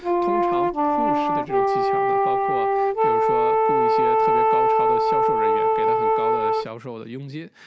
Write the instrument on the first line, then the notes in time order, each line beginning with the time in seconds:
saxophone
0.00 F4
0.71 D4
1.47 G4
2.94 A4